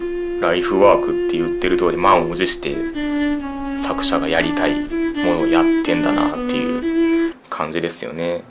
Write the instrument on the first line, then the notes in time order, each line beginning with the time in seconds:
viola
0.00 F4
2.71 E4
2.94 D4
3.41 C#4
4.39 D4
4.90 E4
5.14 D4
5.38 E4
5.85 D4
6.33 B3
6.82 E4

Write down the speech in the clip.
ライフワークって言ってる通り満を持して作者がやりたいものをやってんだなっていう感じですよね。